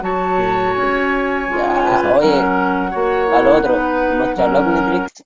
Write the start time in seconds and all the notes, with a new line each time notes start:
0.00 F#3 F#4 C#5 A5
0.73 C#4 G#5
1.48 C#3 F4
1.83 B4
2.18 F#3 C#4 A#4 F#5
2.90 A#3 F#4 C#5
3.27 E4
3.62 B3 D#4 B4
4.36 F#3 C#4 A#4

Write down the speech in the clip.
Que Ya, Esa. oye, para el otro, muestra el Omnitrix.